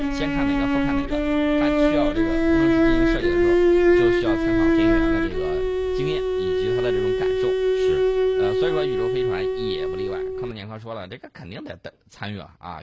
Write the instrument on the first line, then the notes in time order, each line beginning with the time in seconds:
viola
0.00 C#4
1.09 D4
2.14 E4
3.20 F4
4.24 E4
5.32 F#4